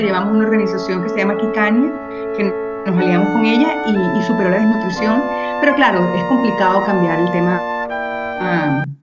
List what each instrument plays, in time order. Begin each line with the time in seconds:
0.00 tuba A3, trombone C#4, horn A4, trumpet E5
2.96 tuba D4, trombone D4, trumpet F#5
3.94 tuba C#4, trombone E4, trumpet A5
4.94 tuba B3, trombone F4, horn D5
5.68 trumpet C6
5.91 tuba A#3, trumpet A#5
6.88 trumpet A5
7.89 trombone E4, trumpet G5
8.36 trombone D4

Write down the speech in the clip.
llevamos a una organización que se llama Kikania, que nos aliamos con ella y, superó la desnutrición. Pero claro, es complicado cambiar el tema ah,